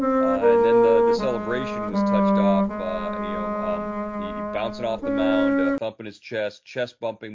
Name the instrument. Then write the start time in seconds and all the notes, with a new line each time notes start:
bassoon
0.00 C4
0.40 A#3
1.17 G#3
1.92 G3
2.67 G#3
5.01 C#4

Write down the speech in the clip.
Uh, and then the the celebration was touched off. Uh, you know, um, he, bouncing off the mound, uh, thumping his chest, chest bumping